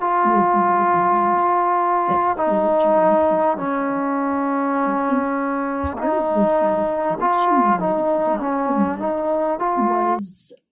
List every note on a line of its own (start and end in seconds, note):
0.00 2.37 F4
2.37 3.57 D#4
3.57 5.97 C#4
5.97 7.17 D#4
7.20 7.79 F4
7.79 8.39 D#4
8.39 8.99 C#4
8.99 9.59 D#4
9.59 10.19 F4